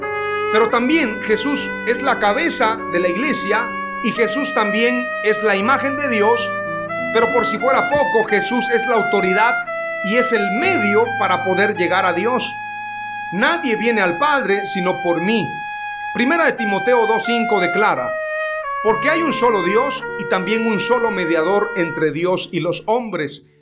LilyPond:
\new Staff \with { instrumentName = "trumpet" } { \time 4/4 \tempo 4 = 87 gis'4 b'2. | cis''2 dis''2 | d''2 e''4 f''8 a''8 | g''4 f''4 e''4 f''4 |
g''4 gis''2.~ | gis''4 g''4 gis''2 | g''4 f''4 dis''4 cis''4 | c''4 ais'2. | }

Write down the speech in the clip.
Pero también Jesús es la cabeza de la iglesia y Jesús también es la imagen de Dios. Pero por si fuera poco, Jesús es la autoridad y es el medio para poder llegar a Dios. Nadie viene al Padre sino por mí. Primera de Timoteo 2.5 declara, porque hay un solo Dios y también un solo mediador entre Dios y los hombres,